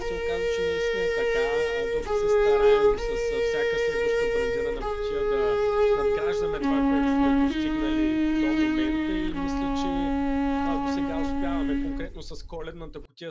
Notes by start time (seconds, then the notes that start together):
0.00 A#4
2.06 G#4
2.97 A#4
4.81 G#4
6.60 C#4
7.50 D#4
9.32 C#4